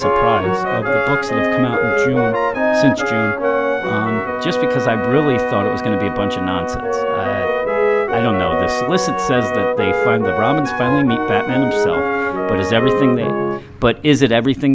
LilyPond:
<<
  \new Staff \with { instrumentName = "trumpet" } { \time 4/4 \tempo 4 = 141 cis''4. dis''8 f''4 dis''4 | f''4 fis''8 ais''8 gis''4 f''4 | fis''4. e''8 dis''2~ | dis''1 |
cis''4 dis''4 e''4 fis''8 e''8 | dis''4 cis''4 dis''4 f''4 | fis''4 gis''4 fis''2 | f''4 dis''2 cis''4 | }
  \new Staff \with { instrumentName = "horn" } { \time 4/4 gis'4 ais'8 c''8 cis''4 dis''4 | cis''2 dis''4 cis''4~ | cis''4 b'8 ais'8 b'2~ | b'1 |
cis''4 b'2 cis''4~ | cis''8 b'4 ais'8 b'2 | cis''4 b'4 ais'4 gis'4~ | gis'4 ais'4 gis'8 fis'8 f'4 | }
  \new Staff \with { instrumentName = "trombone" } { \time 4/4 f'4 fis'4 gis'2~ | gis'4 fis'8 f'8 dis'4 gis'4 | cis'4 fis'2.~ | fis'1~ |
fis'2 gis'4 fis'4~ | fis'2. gis'4 | fis'4. f'8 fis'4 dis'4 | cis'2 c'4 gis4 | }
  \new Staff \with { instrumentName = "tuba" } { \time 4/4 cis'4 fis4 cis'4 c'4 | ais8 gis8 ais4 c'4 cis'4 | ais4 fis4 b2~ | b1 |
ais4 b8 ais8 gis4 ais4 | b4 fis4 b4 ais8 gis8 | ais4 b8 cis'8 dis'8 ais8 c'8 gis8 | cis'4 fis4 gis4 cis4 | }
>>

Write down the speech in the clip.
surprise of the books that have come out in June, since June, um, just because I really thought it was going to be a bunch of nonsense. I, I don't know. The solicit says that they find the Robins finally meet Batman himself, but is everything they, but is it everything